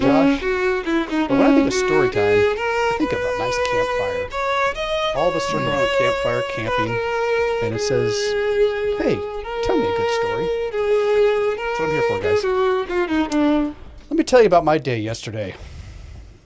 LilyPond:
\new Staff \with { instrumentName = "violin" } { \time 4/4 \tempo 4 = 140 cis'4 fis'4 e'8 dis'8 cis'4 | fis'4 gis'4 ais'4 b'4~ | b'2 cis''4 dis''4 | cis''2.~ cis''8 b'8 |
ais'2 gis'2~ | gis'2 ais'2~ | ais'4 gis'2 ais'4~ | ais'8 gis'8 fis'4 f'8 dis'8 d'4 | }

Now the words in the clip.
Josh. But when I think of story time, I think of a nice campfire. All of us circle around a campfire camping, and it says, Hey, tell me a good story. That's what I'm here for, guys. Let me tell you about my day yesterday.